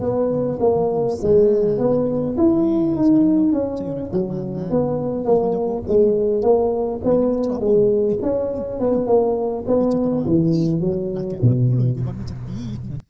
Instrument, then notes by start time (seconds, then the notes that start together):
tuba
0.00 B3
0.59 A#3
1.22 G#3
1.78 B3
2.37 E4
2.95 D#4
3.52 C#4
4.12 F#3
4.70 B3
5.25 A#3
5.88 G#3
6.42 A#3
7.04 B3
7.60 G#3
8.22 C#4
8.79 B3
9.06 A#3
9.66 B3
10.25 E3
10.80 F#3
11.41 B2